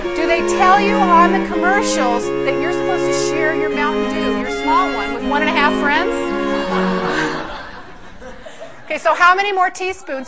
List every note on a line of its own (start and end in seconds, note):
0.00 0.37 A#3
0.00 0.74 F4
0.00 1.47 A#4
0.00 1.50 C#5
0.37 0.75 G#3
0.75 1.47 G3
0.75 1.48 E4
1.47 2.21 G#3
1.47 2.19 D#4
1.47 5.54 G#4
1.47 2.22 C5
2.19 3.69 C#3
2.19 3.68 F4
2.19 3.70 C#5
3.70 4.46 G#3
3.70 4.45 C4
3.70 4.44 D#5
4.44 5.18 C#4
4.44 5.20 C#4
4.44 5.18 F5
5.18 5.91 G#3
5.18 5.91 C4
5.18 5.91 D#5
5.56 5.93 F#4
5.91 6.28 A#3
5.91 6.65 C#4
5.91 6.67 F4
5.91 7.39 C#5
6.29 6.65 G#3
6.65 7.02 F#3
6.65 7.43 A#3
6.65 7.44 F#4
7.05 7.42 D#3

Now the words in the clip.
Do they tell you on the commercials that you're supposed to share your Mountain Dew, your small one, with one and a half friends? okay, so how many more teaspoons?